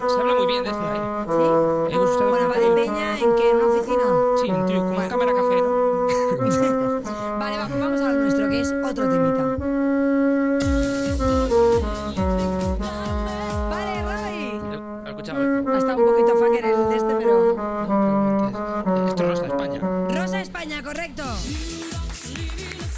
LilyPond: \new Staff \with { instrumentName = "bassoon" } { \time 4/4 \tempo 4 = 94 b4 gis4 e4 b4 | ais8 gis8 ais4 b4 fis4 | b2 c'4 gis4 | cis'2 c'4 cis'4~ |
cis'4. c'8 ais8 gis8 fis4 | gis1 | cis'8 c'8 ais4 a4 ais8 gis8 | g4 gis8 fis8 f8 cis8 fis4 | }